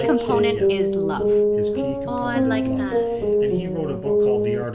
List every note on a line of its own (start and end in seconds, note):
0.00 0.26 A#3
0.26 0.56 G#3
0.59 1.17 G3
1.18 1.76 G#3
1.76 2.32 C#4
2.32 2.90 C4
2.91 3.20 A#3
3.21 3.49 G#3
3.49 4.04 F#3
4.04 4.62 G#3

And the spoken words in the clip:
component yeah. is love. His key component is love. Oh, I like is love. that. And he wrote a book called The Art